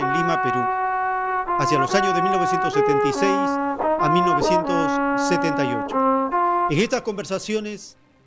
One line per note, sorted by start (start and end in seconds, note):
0.00 1.46 F#4
1.46 1.89 F4
1.89 2.73 F#4
2.73 3.14 G#4
3.14 3.77 C#4
3.82 3.99 D#4
3.99 4.41 F4
4.43 4.63 D#4
4.63 5.90 C#4
5.92 6.31 C4
6.31 6.73 F4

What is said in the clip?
en Lima, Perú, hacia los años de 1976 a 1978. En estas conversaciones